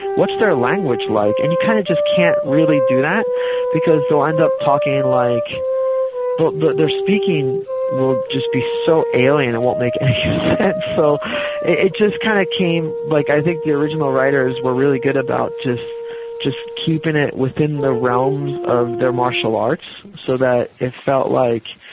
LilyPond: \new Staff \with { instrumentName = "horn" } { \time 4/4 \tempo 4 = 98 g'2 c''4 d''4 | c''4 b'2 c''8 d''8~ | d''4 c''4 b'8 g'4.~ | g'8 c''4 ais'2 dis''8~ |
dis''2~ dis''8 d''4 ais'8~ | ais'1~ | ais'1~ | ais'4 a'8 g'8 f'2 | }